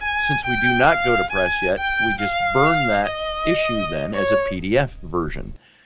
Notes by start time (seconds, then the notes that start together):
0.00 G#5
0.43 G5
0.87 F5
1.29 G#5
1.76 G5
2.18 F5
3.03 D#5
4.13 C#5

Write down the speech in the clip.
since we do not go to press yet, we just burn that issue then as a PDF version.